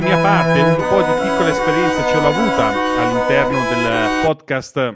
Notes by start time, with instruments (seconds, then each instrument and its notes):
0.00 cello E3, trombone E4, saxophone B4, violin G#5
0.79 cello B3, trombone D#4, violin F#5
1.17 cello C#4, trombone E4
1.57 cello D#4, trombone F#4
1.94 cello B3, trombone D#4
2.35 cello C#4, trombone E4
2.71 cello D#4, trombone F#4
3.10 cello B3, trombone D#4
3.51 trombone E4, cello E4, violin G#5
3.91 cello D#4, trombone F#4, violin F#5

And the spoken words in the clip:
mia parte un po' di piccola esperienza ce l'ho avuta all'interno del podcast